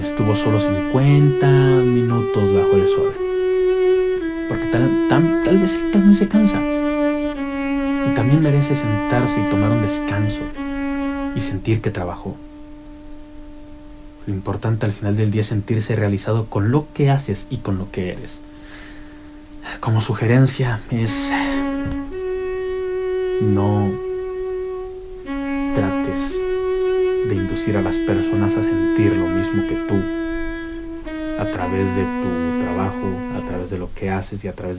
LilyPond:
\new Staff \with { instrumentName = "viola" } { \time 4/4 \tempo 4 = 57 d'4 fis'4 g'4 fis'4 | e'2 d'4 cis'4 | d'2 cis'4 d'4~ | d'1~ |
d'1 | cis'4 fis'2. | cis'4 fis'4 e'2~ | e'4. dis'8 b2 | }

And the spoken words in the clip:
estuvo solo 50 minutos bajo el sol. Porque tal, tal vez él también se cansa. Y también merece sentarse y tomar un descanso y sentir que trabajó. Lo importante al final del día es sentirse realizado con lo que haces y con lo que eres. Como sugerencia es no trates de inducir a las personas a sentir lo mismo que tú a través de tu trabajo, a través de lo que haces y a través